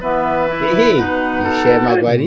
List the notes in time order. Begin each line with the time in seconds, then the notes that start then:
0.00 E3 B3 B4 E5
0.47 E4
0.95 B2 D#4 F#5
1.43 A4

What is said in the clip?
Ei, bicho é maguari.